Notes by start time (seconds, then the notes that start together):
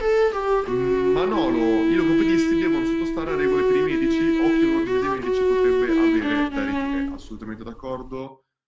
0.00 A4
0.32 G4
0.67 F#4
1.32 E4
3.26 F#4
3.90 E4
4.86 F#4
5.02 G4
5.23 F#4
5.87 E4
6.22 D4
6.51 C#4